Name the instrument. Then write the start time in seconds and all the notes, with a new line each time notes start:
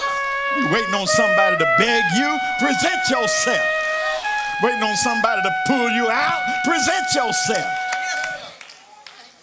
trumpet
0.00 C#5
1.06 D#5
1.57 E5
1.86 G#5
2.11 F#5
3.13 D#5
4.22 G#5
5.26 F#5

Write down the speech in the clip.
You waiting on somebody to beg you? Present yourself. Waiting on somebody to pull you out? Present yourself.